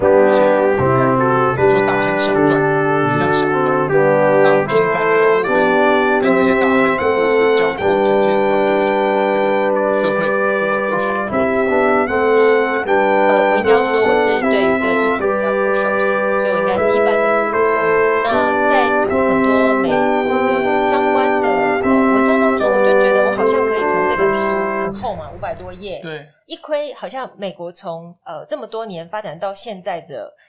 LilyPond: <<
  \new Staff \with { instrumentName = "trumpet" } { \time 4/4 \tempo 4 = 77 g'4. a'8 b'4 a'4~ | a'4 g'4 c''4 d''4 | e''4 fis''4 g''2~ | g''8 d''2 e''4 fis''8~ |
fis''8 g''4 fis''4 e''4 d''8~ | d''4. e''4 c''4 d''8~ | d''8 e''4 g''2 f''8 | e''4 d''4 c''2 | }
  \new Staff \with { instrumentName = "horn" } { \time 4/4 d'4 e'8 fis'8 g'2 | fis'4 d'4 a'4 g'4~ | g'4 a'4 b'2~ | b'2~ b'8 g'4 a'8~ |
a'8 b'4 a'4 g'8 a'8 b'8~ | b'2~ b'8 a'4 g'8~ | g'1~ | g'2~ g'8 fis'8 g'4 | }
  \new Staff \with { instrumentName = "trombone" } { \time 4/4 b4 c'4 d'2~ | d'8 c'8 b4 e'4 d'4 | c'2 d'2~ | d'4 g'4 f'8 e'8 d'8 c'8~ |
c'8 d'4 c'8 d'8 e'8 f'8 g'8~ | g'4. e'2 d'8~ | d'8 c'4 d'8 c'8 d'4. | c'4 b4 c'8 d'8 e'4 | }
  \new Staff \with { instrumentName = "tuba" } { \time 4/4 g4 c4 g4 d4~ | d4 g4 a4 b4 | c'4 a4 g2~ | g2~ g8 c'8 b8 a8~ |
a8 g4 a8 b8 c'4 g8~ | g4. gis4 a4 b8~ | b8 c'4 b2~ b8 | c'4 g4 a4 g4 | }
>>